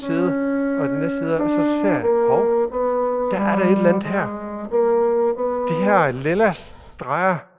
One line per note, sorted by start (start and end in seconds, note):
0.00 1.33 C#4
1.36 2.01 D4
2.01 2.68 A#3
2.70 3.36 B3
3.36 4.02 G3
4.02 4.68 G#3
4.70 5.35 A#3
5.35 6.02 B3